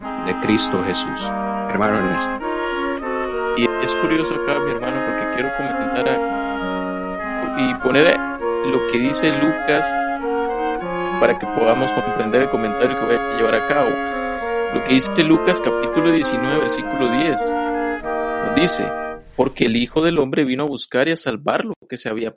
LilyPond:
<<
  \new Staff \with { instrumentName = "flute" } { \time 4/4 \tempo 4 = 100 gis'2 ais'4 c''4 | cis''4 dis''2 cis''4 | dis''4 f''2 dis''4~ | dis''4 cis''2 dis''4 |
f''4 fis''4 gis''4 fis''4~ | fis''8 f''2.~ f''8~ | f''4 dis''4 d''4 c''4 | f''2 dis''2 | }
  \new Staff \with { instrumentName = "oboe" } { \time 4/4 dis'2. gis'4 | ais'4 a'8 ais'8 c''4 ais'4 | gis'2 ais'2 | gis'8 fis'8 f'4 ais'4~ ais'16 gis'8.~ |
gis'4 ais'8 c''8 cis''4 c''4~ | c''8 cis''2.~ cis''8~ | cis''4. c''8 ais'8 gis'8 g'4 | c''4 ais'8 gis'8 g'2 | }
  \new Staff \with { instrumentName = "clarinet" } { \time 4/4 c'2 ais4 c'4 | f'4 fis'4 f'2 | dis'4 cis'2. | c'4 cis'4 f'4 dis'4 |
cis'4. dis'8 f'4 dis'4 | gis'1 | ais'4. f'4. dis'4~ | dis'4 d'4 ais2 | }
  \new Staff \with { instrumentName = "bassoon" } { \time 4/4 gis2 g4 gis4 | dis'8 cis'8 c'8 ais8 a4 ais4 | c'4 cis'8 c'8 ais8 gis8 fis4 | gis4 cis4 ais4 c'4 |
cis'4 ais4 f8 fis8 gis4~ | gis4 cis2 cis'8 c'8 | ais8 gis8 g8 a8 ais8 b8 c'8 ais8 | gis4 ais4 dis2 | }
>>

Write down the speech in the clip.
de Cristo Jesús. Hermano Ernesto. Y es curioso acá, mi hermano, porque quiero comentar y poner lo que dice Lucas para que podamos comprender el comentario que voy a llevar a cabo. Lo que dice Lucas capítulo 19, versículo 10. Nos dice, porque el Hijo del Hombre vino a buscar y a salvar lo que se había